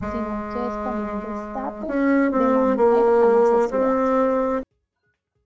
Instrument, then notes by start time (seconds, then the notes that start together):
bassoon
0.01 G#3
1.87 C#4
2.31 C4
2.77 A#3
3.70 C4